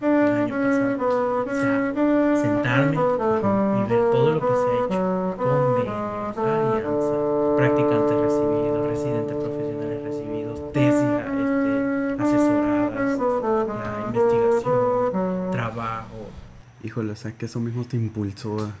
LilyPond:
\new Staff \with { instrumentName = "bassoon" } { \time 4/4 \tempo 4 = 123 d'4 cis'4 b4 cis'4 | d'4. cis'8 b8 a8 g4 | ais4 b4 fis4 b4 | gis4 a4 d2~ |
d1~ | d2 d'4 cis'4~ | cis'4 d'4. cis'8 b8 a8 | gis4 ais4 b4 fis4 | }